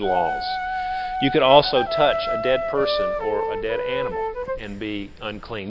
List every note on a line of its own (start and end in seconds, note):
0.00 1.37 F#5
1.37 1.60 E5
1.61 1.73 F#5
1.74 1.85 G5
1.85 2.75 E5
2.75 3.19 D5
3.19 3.65 A4
3.67 4.10 B4
4.10 4.33 A4
4.33 4.45 B4
4.46 4.58 C5